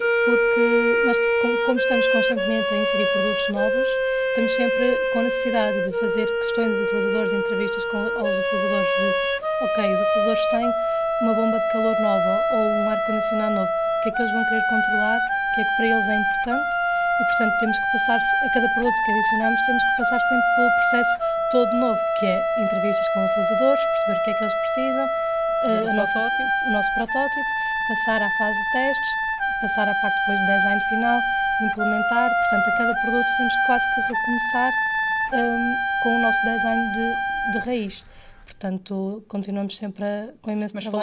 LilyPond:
\new Staff \with { instrumentName = "clarinet" } { \time 4/4 \tempo 4 = 51 ais'4. c''8 cis''4 c''4~ | c''4 ais'2 cis''4 | dis''4 e''2. | fis''4 g''4 f''4 g''4 |
a''8 g''8 f''4 e''2~ | e''2 g''4 a''4~ | a''4 g''2 f''4 | g''4 a''4 g''2 | }